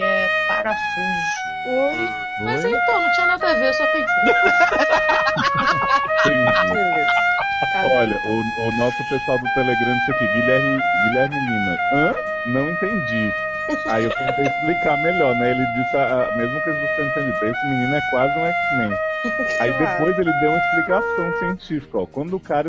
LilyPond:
\new Staff \with { instrumentName = "trumpet" } { \time 4/4 \tempo 4 = 89 dis''4 gis''4 fis''2 | f''4 dis''4 f''4 dis''4 | cis''4 dis''4 f''4 g''4 | gis''2 g''4 dis''4 |
f''8 g''16 gis''16 fis''8 f''8 dis''2~ | dis''4 f''2. | dis''2 fis''4 f''4 | dis''2 f''4 ais'4 | }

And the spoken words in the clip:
é parafuso. Oi? Mas Oi? então, não tinha nada a ver, eu só pensei. Tá Olha, bem, o, o nosso pessoal do Telegram disse aqui, Guilherme, Guilherme Lima. Hã? Não entendi. Aí eu tentei explicar melhor, né? Ele disse a, a mesma coisa que você entendeu. Esse menino é quase um X-Men. Aí Claro. depois ele deu uma explicação científica, ó. Quando o cara